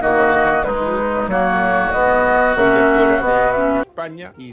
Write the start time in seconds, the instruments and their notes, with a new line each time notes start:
0.00 bassoon D#3, clarinet A#3, oboe F#4, flute D#5
0.63 bassoon G#3, clarinet G#3, oboe D#4, flute B4
1.27 bassoon F#3, clarinet A#3, oboe F#4, flute C#5
1.91 bassoon B3, clarinet B3, flute D#5
2.55 bassoon A#3, clarinet C#4, flute E5
3.20 bassoon B3, clarinet B3, flute D#5
3.51 clarinet C#4, flute E5